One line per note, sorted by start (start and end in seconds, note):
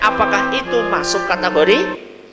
0.00 0.62 E3
0.00 0.65 C4
0.00 0.63 G4
0.00 0.65 C5
0.62 1.28 F3
0.62 1.31 F4
0.62 0.96 G#4
0.62 1.31 D5
1.00 1.33 G4
1.31 1.95 F#3
1.31 1.95 D#4
1.31 1.95 A4
1.31 1.95 C5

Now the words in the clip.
apakah itu masuk kategori